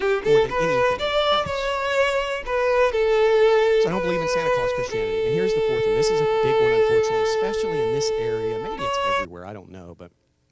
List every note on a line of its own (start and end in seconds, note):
0.00 0.22 G4
0.24 0.48 A4
0.49 0.98 B4
0.98 1.45 D5
1.45 2.43 C#5
2.46 2.92 B4
2.92 3.89 A4
3.90 4.88 B4
4.90 8.78 A4
8.78 9.25 C#5